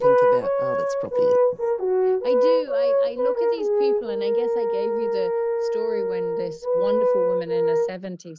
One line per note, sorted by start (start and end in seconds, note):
0.00 0.41 B4
0.41 1.08 C#5
1.11 1.55 B4
1.59 1.79 A#4
1.79 2.21 F#4
2.21 2.65 B4
2.66 3.11 C#5
3.15 3.35 B4
3.35 3.57 A#4
3.57 4.02 G#4
4.04 6.61 A#4
6.61 7.47 B4
7.47 7.91 A#4